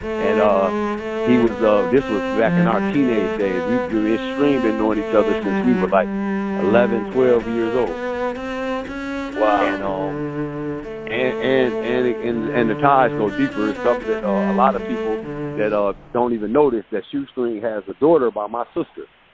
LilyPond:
\new Staff \with { instrumentName = "cello" } { \time 4/4 \tempo 4 = 122 a4 gis4 a4 b4 | c'4 f8 g8 a4 b4 | c'2 a4 g8 fis8 | g2~ g8 a8 ais4 |
b4 c'4 cis'4 d'4 | d2 a2~ | a4 d2 d'8 cis'8 | b8 a8 g4 a4 d4 | }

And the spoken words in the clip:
and uh he was uh this was back in our teenage days. We've been in String been knowing each other since we were like eleven, twelve years old. Wow. And um and and and and, and the ties go deeper. It's something that uh, a lot of people that uh don't even notice that Shoestring has a daughter by my sister.